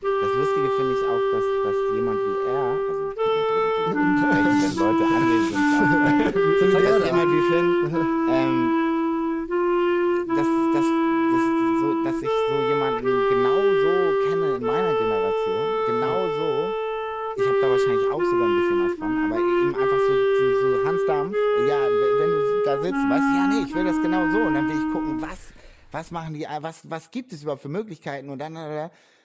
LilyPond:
\new Staff \with { instrumentName = "clarinet" } { \time 4/4 \tempo 4 = 76 g'1 | a'4 d'4 e'4 d'4 | g'4 f'4 e'2 | f'4 e'2~ e'8 a'8~ |
a'8 g'2 a'4.~ | a'2 g'4 f'4 | dis'8 f'8 g'2 gis'4~ | gis'4 cis'4 dis'2 | }